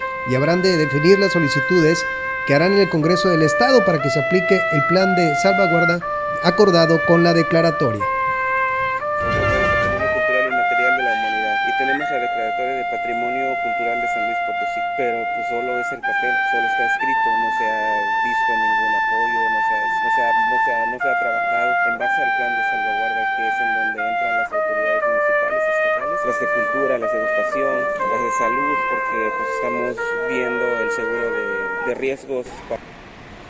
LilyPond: \new Staff \with { instrumentName = "trumpet" } { \time 4/4 \tempo 4 = 60 c''2. d''4 | e''4 f''4 d''2 | c''4 d''4 dis''8 f''8 g''4 | f''1 |
g''4 a''2.~ | a''4 f''4 g''2 | f''8 dis''8 d''8 dis''8 d''4 dis''8 d''8 | c''2 ais'2 | }